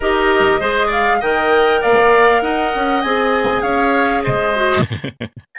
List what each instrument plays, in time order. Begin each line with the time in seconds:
0.00 bassoon D#4, clarinet G4, oboe A#4, flute D#5
0.59 bassoon G#3, clarinet G#4, oboe C5
0.86 oboe D5, flute F5
1.20 bassoon D#3, clarinet A#4, oboe D#5, flute G5
1.81 bassoon A#3, oboe D5, flute F5
2.41 bassoon D#4, oboe D#5, flute F#5
2.75 bassoon C#4
3.01 bassoon C4, clarinet G#4, flute G#5
3.61 bassoon C#4, oboe C#5, flute F5
4.23 bassoon G#3, oboe C5, flute D#5
4.55 clarinet F#4